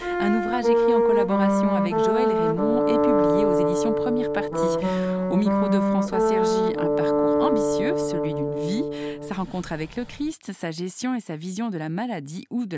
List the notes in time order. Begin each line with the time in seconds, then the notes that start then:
0.00 F4
0.62 A#3
1.27 G3
1.89 A3
2.55 D3
4.51 E3
4.81 F#3
5.43 G3
6.10 A3
6.73 D3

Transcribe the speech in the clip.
Un ouvrage écrit en collaboration avec Joël Raymond et publié aux éditions Première Partie. Micro de François Sergi, un parcours ambitieux, celui d'une vie, sa rencontre avec le Christ, sa gestion et sa vision de la maladie ou de